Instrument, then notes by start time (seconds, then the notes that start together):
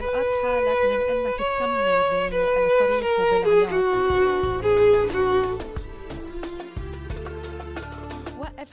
violin
0.00 B4
1.38 C#5
2.31 B4
3.01 A#4
3.44 G#4
3.70 F#4
4.62 G#4
5.13 F#4